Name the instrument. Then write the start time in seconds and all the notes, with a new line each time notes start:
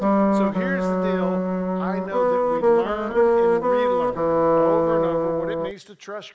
bassoon
0.00 G3
0.53 F#3
2.11 B3
2.60 A#3
2.83 G#3
3.14 A#3
3.60 B3
4.14 E3